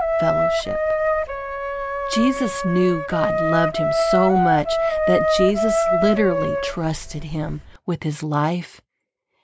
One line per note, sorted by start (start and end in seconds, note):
0.00 0.61 E5
0.63 1.25 D#5
1.27 3.09 C#5
3.09 3.70 D#5
3.72 4.29 E5
4.29 4.59 F#5
4.64 4.90 E5
4.90 5.51 D#5
5.54 6.14 E5
6.14 6.76 C#5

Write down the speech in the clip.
fellowship. Jesus knew God loved him so much that Jesus literally trusted him with his life.